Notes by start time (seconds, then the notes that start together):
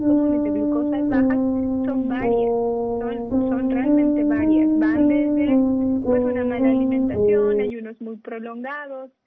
0.00 D4
1.11 C4
2.21 A#3
3.30 C4
3.83 D4
4.38 D#4
4.94 D4
5.46 C4
6.05 B3
6.58 C4
7.13 G#3